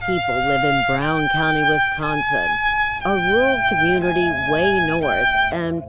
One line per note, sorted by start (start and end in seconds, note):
0.00 1.00 F5
1.01 2.01 G5
2.01 3.00 G#5
3.00 4.00 G5
4.01 5.01 G#5
5.02 5.52 G5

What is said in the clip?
people live in Brown County, Wisconsin, a rural community way north and